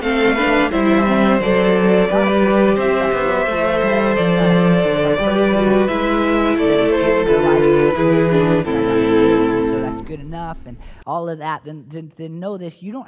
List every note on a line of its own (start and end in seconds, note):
0.00 0.69 A3
0.00 0.37 C4
0.00 0.34 A4
0.00 0.70 F5
0.34 0.71 D4
0.34 0.69 B4
0.70 1.39 G3
0.70 1.05 E4
0.70 2.08 C5
0.70 1.40 E5
1.06 1.41 C4
1.39 2.08 F#3
1.39 2.10 A4
1.39 2.79 D5
2.08 2.76 G3
2.08 3.48 G4
2.08 2.75 B4
2.75 3.10 C4
2.75 5.17 C5
2.75 4.16 E5
3.12 3.46 B3
3.46 3.81 A3
3.46 5.18 A4
3.82 4.17 G3
4.16 4.84 F3
4.16 5.87 D5
4.84 5.18 D3
5.18 5.88 G3
5.18 5.52 G4
5.18 6.56 B4
5.55 5.89 F#4
5.87 6.56 G#3
5.87 7.26 E4
5.87 6.56 E5
6.56 7.25 A3
6.56 7.94 A4
6.56 6.90 D5
6.90 7.25 C5
7.26 7.94 D3
7.26 7.94 F4
7.26 8.64 B4
7.94 8.63 E3
7.94 8.29 E4
7.94 8.65 G#4
8.30 8.64 D4
8.64 10.03 A2
8.64 10.02 C4
8.64 10.03 E4
8.64 10.02 A4